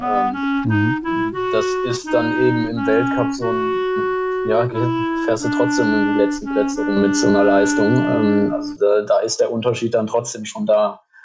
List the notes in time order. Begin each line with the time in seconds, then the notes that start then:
0.00 B3
0.32 C#4
0.67 D#4
1.01 E4
1.31 F#4
2.04 D#4
2.72 C#4
3.38 F#4
4.70 E4
5.39 D4
6.41 C#4
6.74 D4